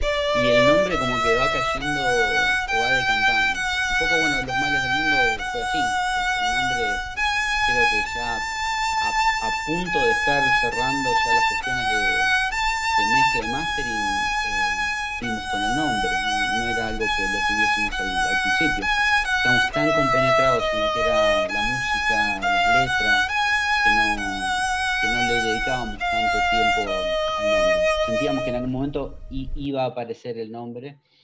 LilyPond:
\new Staff \with { instrumentName = "violin" } { \time 4/4 \tempo 4 = 67 d''4 e''4 fis''4 g''4 | fis''4 g''4 fis''2 | gis''4 a''2 gis''4 | a''4 fis''4 a''4 gis''4~ |
gis''4 fis''2 gis''4 | fis''4 gis''8 fis''8 e''4 dis''4 | gis''4 f''8 fis''8 gis''4 fis''4~ | fis''4 f''4 dis''2 | }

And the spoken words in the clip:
y el nombre como que va cayendo o va decantando. Un poco, bueno, Los Males del Mundo fue así. El, nombre creo que ya a, punto de estar cerrando ya las cuestiones de, mezcla y mastering. Eh, dimos con el nombre, no, era algo que lo tuviésemos al, principio. Estamos tan compenetrados en lo que era la música, las letras, que no, que no le dedicábamos tanto tiempo al nombre. Sentíamos que en algún momento iba a aparecer el nombre